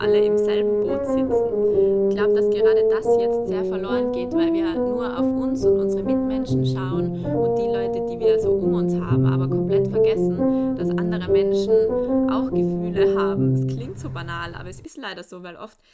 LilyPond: \new Staff \with { instrumentName = "tuba" } { \time 4/4 \tempo 4 = 139 gis2 cis'8 c'8 ais8 gis8 | g4 gis4 a4 ais4 | fis4 b4 e'4 b4 | c'4 g4 c'4 c4 |
f8. d'16 ais2 a8 g8 | f4 c4 f8 g8 a8 f8 | c'4 f4 g4 a8 b8 | c'4 f4 g4 c4 | }